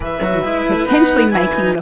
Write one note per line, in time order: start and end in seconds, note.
0.00 0.20 E3
0.00 0.19 G#4
0.00 1.74 B4
0.00 0.87 E5
0.20 0.42 F#3
0.20 0.43 F#4
0.43 0.65 G#3
0.43 0.85 E4
0.68 0.84 A3
0.84 1.28 B3
0.84 1.29 D#4
0.84 1.30 F#5
1.30 1.74 E3
1.30 1.51 E4
1.30 1.74 G#5
1.54 1.75 D#4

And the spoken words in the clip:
you're potentially making the